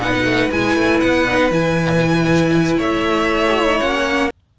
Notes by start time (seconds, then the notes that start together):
0.00 B3 D#4 B4 F#5
0.24 A3
0.50 G#3 E4 G#5
0.75 A3
0.99 B3 F#5
1.28 D#4
1.51 E3 E4 G#5
2.77 A3 C#5 E5
3.79 A#3 C#4 F#5